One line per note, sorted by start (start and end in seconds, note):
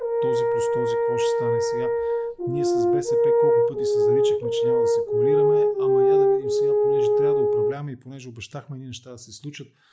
0.00 2.36 A#4
2.38 3.04 F4
3.04 3.72 A#4
3.73 4.40 G#4
4.41 5.06 A#4
5.06 5.73 G#4
5.73 6.40 G4
6.40 7.75 G#4